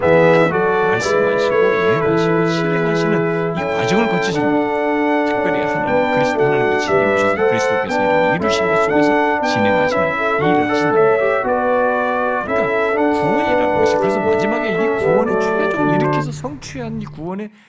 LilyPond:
<<
  \new Staff \with { instrumentName = "trumpet" } { \time 4/4 \tempo 4 = 118 e''4 d''2 cis''4 | b'2. g''4~ | g''8 fis''2. g''8~ | g''8 fis''4 e''4 fis''4 g''8~ |
g''8 e''4 fis''4 g''4 e''8~ | e''8 fis''4 e''4 d''4.~ | d''8 e''4 fis''2 e''8~ | e''2 d''4. c''8 | }
  \new Staff \with { instrumentName = "horn" } { \time 4/4 gis'4 a'4 b'4. a'8~ | a'4 gis'2 a'4~ | a'2.~ a'8 b'8~ | b'8 fis'4 b'4 c''4 b'8~ |
b'8 a'2 b'4. | a'4 d''8 cis''4 b'4.~ | b'8 a'2 b'4. | a'2~ a'8 g'8 fis'4 | }
  \new Staff \with { instrumentName = "trombone" } { \time 4/4 b4 fis'4 e'2~ | e'1~ | e'8 d'2.~ d'8~ | d'2~ d'8 a'4 d'8~ |
d'8 e'4 d'2 e'8~ | e'8 fis'8 a'4 g'8 fis'4.~ | fis'8 e'4 d'2~ d'8~ | d'4 cis'8 b8 a4 d'4 | }
  \new Staff \with { instrumentName = "tuba" } { \time 4/4 e4 fis4 gis4 a4 | e2. cis'4~ | cis'8 d'2 cis'4 b8~ | b8 a4 g4 a4 b8~ |
b8 cis'4 d'4 b4 cis'8~ | cis'8 d'4 a4 b4.~ | b8 cis'4 d'8 cis'8 b8 a8 g8 | a4. g8 fis4 d4 | }
>>